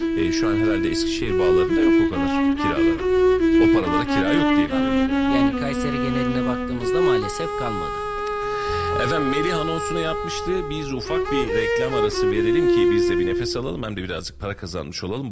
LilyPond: \new Staff \with { instrumentName = "viola" } { \time 4/4 \tempo 4 = 141 e'2. fis'4 | e'4 cis'4 d'8 e'8 fis'4 | e'4 d'8 cis'8 d'4 c'4 | cis'4 b2. |
fis'4 gis'2.~ | gis'1~ | gis'2 fis'8 gis'8 ais'4 | gis'8 fis'8 f'2. | }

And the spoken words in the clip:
e, şu an herhalde Eskişehir bağlarında yok o kadar kiralara. O paralara kira yok diye biliyorum. Kalmadı. Yani Kayseri geneline baktığımızda maalesef kalmadı. Efendim Melih anonsunu yapmıştı. Biz ufak bir reklam arası verelim ki biz de bir nefes alalım hem de birazcık para kazanmış olalım.